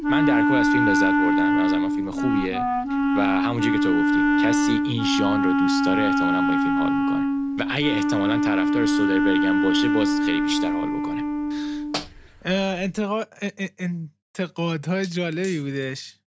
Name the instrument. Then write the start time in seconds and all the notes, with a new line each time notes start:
clarinet
0.00 D4
2.12 C#4
2.49 B3
2.84 C#4
3.55 D4
4.94 C#4
7.78 D4